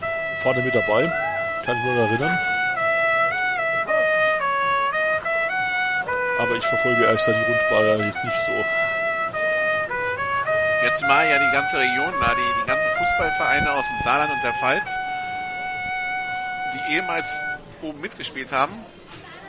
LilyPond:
\new Staff \with { instrumentName = "trumpet" } { \time 4/4 \tempo 4 = 109 e''2. gis''4 | fis''4 e''4 fis''8 e''8 dis''4 | cis''4 dis''8 e''8 fis''4 b'4 | e''4 dis''4. e''16 fis''16 e''4~ |
e''4 dis''4 b'8 cis''8 dis''4 | f''4 fis''4 cis''4 dis''8 f''8 | fis''4 gis''2 fis''4~ | fis''1 | }